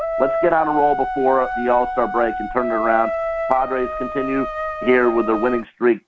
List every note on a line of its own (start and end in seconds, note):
0.00 0.51 E5
0.55 2.57 F#5
2.57 3.58 E5
3.58 5.62 D#5